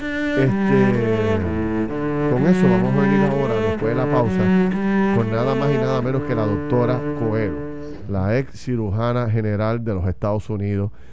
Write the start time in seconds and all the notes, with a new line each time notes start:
0.00 D4
0.47 G3
0.94 A3
1.43 A2
1.89 D3
2.38 F#3
2.85 G3
3.31 A3
3.80 D3
4.24 F#3
4.73 G3
5.20 A3
6.04 D3